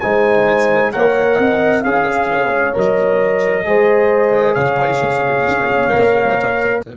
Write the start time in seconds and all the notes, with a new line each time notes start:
0.00 G#3 D#4 C5 G#5
0.92 A#3 A#4 C#5 F#5
1.38 C4 D#5
1.81 C#4 G#4 F5
2.31 C#5
2.73 F#3 A#4 D#5
3.64 G#3 G#4 C5
4.54 C#3 C#5 F5
5.47 C#4
5.90 A#3 A#4